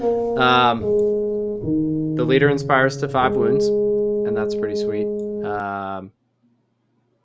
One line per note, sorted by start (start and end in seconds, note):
0.00 0.80 A#3
0.80 1.60 G#3
1.62 2.39 D#3
2.39 3.19 C#3
3.22 5.60 G#3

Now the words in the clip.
Um, the leader inspires to five wounds, and that's pretty sweet. Um,